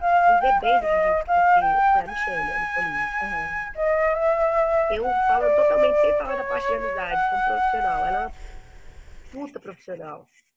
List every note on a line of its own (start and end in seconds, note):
0.00 0.40 F5
0.40 0.61 G5
0.62 0.81 F5
0.81 1.23 D#5
1.27 1.60 F5
1.60 2.02 G5
2.06 3.73 G#5
3.75 4.14 D#5
4.14 4.97 E5
5.01 5.40 F#5
5.40 6.23 D5
6.27 7.07 C#5
7.07 8.32 F#5